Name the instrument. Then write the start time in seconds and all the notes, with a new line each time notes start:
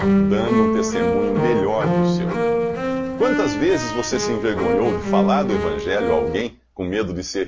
double bass
0.00 G3
0.46 A3
0.92 A#3
1.36 D#3
1.84 F3
2.32 A#3
2.75 C4
3.20 D4
3.68 D#4
4.11 G#3
4.60 A#3
4.84 G#3
5.04 G3
5.51 G#3
5.97 A#3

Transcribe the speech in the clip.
dando um testemunho melhor que o seu. Quantas vezes você se envergonhou de falar do evangelho a alguém com medo de ser